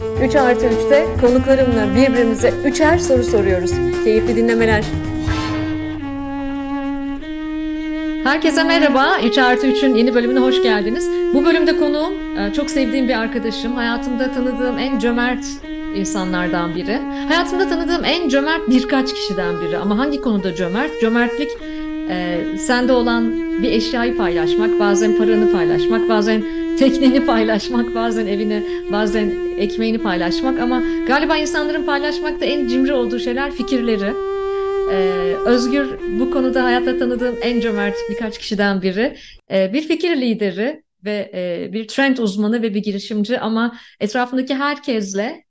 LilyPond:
\new Staff \with { instrumentName = "viola" } { \time 4/4 \tempo 4 = 50 a4 c'4 f'2 | dis'4 cis'4 dis'4 cis'8 gis'8~ | gis'8 fis'8 f'4 dis'4 cis'4~ | cis'4 dis'4 cis'4 gis'4~ |
gis'4 ais'4 dis'4 e'4 | f'2 e'4 f'4~ | f'4 e'4 f'2 | g'2 f'4 ais'4 | }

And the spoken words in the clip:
3 artı 3'te konuklarımla birbirimize üçer soru soruyoruz. Keyifli dinlemeler. Herkese merhaba. 3 artı 3'ün yeni bölümüne hoş geldiniz. Bu bölümde konuğum e, çok sevdiğim bir arkadaşım. Hayatımda tanıdığım en cömert insanlardan biri. Hayatımda tanıdığım en cömert birkaç kişiden biri. Ama hangi konuda cömert? Cömertlik e, sende olan bir eşyayı paylaşmak, bazen paranı paylaşmak, bazen tekneni paylaşmak, bazen evini, bazen ekmeğini paylaşmak ama galiba insanların paylaşmakta en cimri olduğu şeyler fikirleri. Ee, Özgür bu konuda hayatta tanıdığım en cömert birkaç kişiden biri. Ee, bir fikir lideri ve e, bir trend uzmanı ve bir girişimci ama etrafındaki herkesle